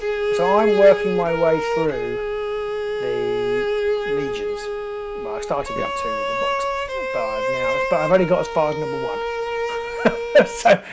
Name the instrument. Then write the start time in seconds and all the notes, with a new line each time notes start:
violin
0.00 G#4
1.26 A#4
1.90 G#4
5.64 C#5
6.88 C5
8.13 A#4